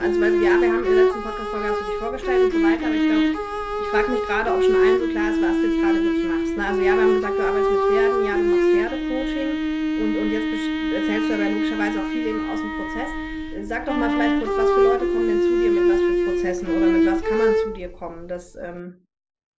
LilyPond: \new Staff \with { instrumentName = "viola" } { \time 4/4 \tempo 4 = 108 f'4. fis'8 gis'2 | fis'8 e'8 dis'4 gis'2 | fis'4 e'2. | fis'4 g'2 f'4 |
dis'1~ | dis'1~ | dis'4 d'4 g'4 f'4~ | f'2 e'4 a'4 | }